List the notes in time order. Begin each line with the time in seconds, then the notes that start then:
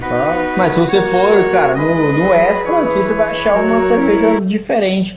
0.00 B3 D#4 F#4 B4
0.88 A#3 F#4 C#5
1.74 G#3 G#4 B4 D#5
2.22 F#3
2.63 E3 C#5
3.51 F#3 F#4 A#4
3.98 E4